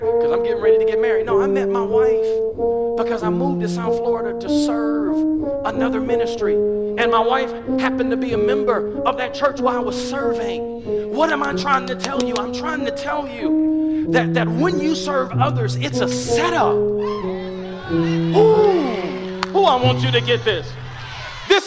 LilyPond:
\new Staff \with { instrumentName = "tuba" } { \time 4/4 \tempo 4 = 94 ais4 a4 g4 a4 | ais4 f4 ais4 d'4 | dis'8 cis'8 c'8 ais8 gis4 ais4 | c'4 gis4 cis'4 b4 |
ais4 gis4 fis4 b4 | cis'4 dis'4 e4 fis4 | b,4 b8 ais8 gis4 fis4 | e4 fis2 b,4 | }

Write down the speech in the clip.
because I'm getting ready to get married. No, I met my wife because I moved to South Florida to serve another ministry. And my wife happened to be a member of that church while I was serving. What am I trying to tell you? I'm trying to tell you that, that when you serve others, it's a setup. Ooh, ooh, I want you to get this. This